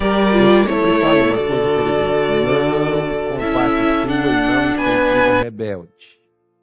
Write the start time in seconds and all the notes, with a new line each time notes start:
0.00 G3 G4 A#4 D5
0.32 F4
0.66 A3 E4 A4 C#5
1.34 D3 F#4 D5
3.39 C#4 E4 E5
4.07 D4 F#5
4.77 B3 B4 G#5